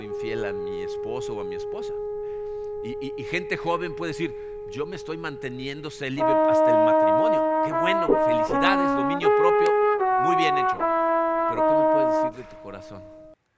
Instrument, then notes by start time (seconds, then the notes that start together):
trombone
0.00 G#4
6.18 D#4
7.70 E4
8.10 D#4
8.51 C#4
9.22 G#4
9.99 F#4
10.79 E4
11.56 D#4